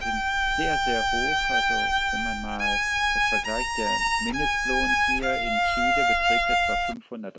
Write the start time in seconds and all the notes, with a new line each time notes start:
0.00 G5
2.58 G#5
3.44 A#5
4.33 G#5
5.22 F5